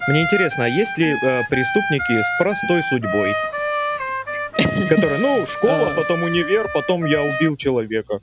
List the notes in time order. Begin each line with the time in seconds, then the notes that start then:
0.00 F5
0.50 G5
1.00 G#5
1.51 G5
1.98 F5
2.50 G5
3.02 D#5
3.52 D5
3.98 C5
4.26 D5
4.52 D#5
5.47 D5
7.01 D#5